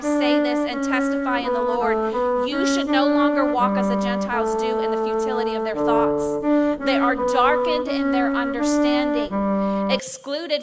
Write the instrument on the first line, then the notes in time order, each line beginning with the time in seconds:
bassoon
0.02 D4
0.70 C#4
1.43 B3
1.79 A3
2.12 B3
2.50 C#4
2.86 D4
3.58 G3
4.31 A3
5.73 D3
6.41 D4
6.79 C#4
7.16 B3
7.84 C#4
8.57 D4
9.30 G3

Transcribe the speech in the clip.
say this and testify in the Lord, you should no longer walk as the Gentiles do in the futility of their thoughts. They are darkened in their understanding, excluded